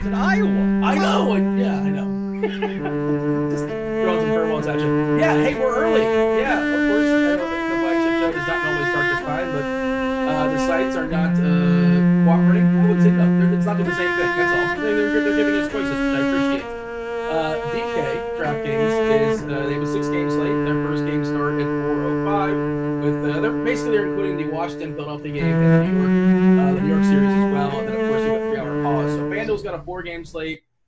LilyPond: \new Staff \with { instrumentName = "cello" } { \time 4/4 \tempo 4 = 65 g2. d4 | a4 d4 a4 d'4 | e'4 f'4 c'2 | f2. f'4 |
d'4 cis'4 ais2 | a4 d2.~ | d2.~ d8 e8 | fis4 g4 a4 d4 | }